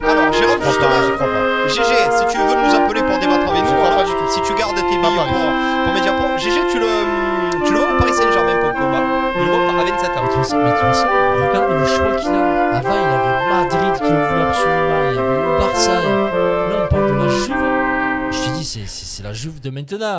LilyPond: <<
  \new Staff \with { instrumentName = "flute" } { \time 4/4 \tempo 4 = 103 ais'4 dis''2 f''4 | g''4 gis''4 g''4 ais''4 | a''4 g''2 a''4~ | a''2 g''2 |
a''2 f''4 g''8 f''8 | e''4 f''4 g''4 a''8 g''8 | f''2 e''4 f''8 e''8 | d''2 c''2 | }
  \new Staff \with { instrumentName = "oboe" } { \time 4/4 g'8 gis'8 ais'4 c''4 f'4 | ais'4 c''4 ais'4 c''4~ | c''1~ | c''4 d''2 c''4~ |
c''2 d''2 | c''4 b'4 c''2 | d''2 c''2~ | c''4 b'4 g'2 | }
  \new Staff \with { instrumentName = "clarinet" } { \time 4/4 dis'8 f'8 g'4 gis'2 | g'8 f'8 dis'8 f'8 g'2 | f'4 e'2 f'4~ | f'2. e'4 |
f'4. g'8 a'4 g'4~ | g'4 f'4 g'4 f'8 g'8 | a'4 g'2 f'8 g'8 | a'4 g'8 f'8 dis'2 | }
  \new Staff \with { instrumentName = "bassoon" } { \time 4/4 dis4 dis'8 cis'8 c'4 ais4 | dis'8 d'8 c'8 d'8 dis'4 e'4 | f'4 c'2 f'4 | e'4 d'8 c'8 ais4 c'4 |
f4 f'8 e'8 d'8 c'8 b4 | c'4 d'4 e'4 f'8 e'8 | d'8 c'8 b4 c'8 b8 a8 g8 | f4 g4 c2 | }
>>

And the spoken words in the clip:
Alors, J'y Jérôme, crois justement. pas, j'y crois pas. GG, si tu veux nous appeler pour débattre avec nous, crois alors pas du tout. si tu gardes tes billes pour, pour Mediapro, GG, tu le, hum, tu le vois au Paris Saint-Germain, Pogba? Il le voit à 27 ans. Mais de, toute façon, mais de toute façon, regarde le choix qu'il a. Avant, il avait Madrid qui le voulait absolument. Il y avait le Barça. Là, on parle de la Juve. Et Je te dis, c'est- la Juve de maintenant.